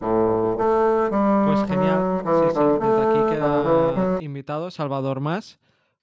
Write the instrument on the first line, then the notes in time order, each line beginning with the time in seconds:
bassoon
0.01 A2
0.58 A3
1.10 G3
1.67 F#3
2.24 E3
2.54 D3
2.79 A3
3.39 D3
3.63 E3
3.95 F#3